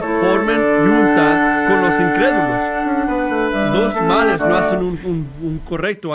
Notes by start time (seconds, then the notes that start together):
0.00 A3 E4 A4 C#5
0.43 D3 D4 D5
0.88 F#5
2.22 D4
2.84 C#4
3.07 B3 B4
3.29 A3
3.50 G3 E5
3.93 A3 C#4 A4
4.17 G4
4.36 D3 A3 F#4 D5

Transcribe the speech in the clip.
formen yunta con los incrédulos. Dos males no hacen un correcto,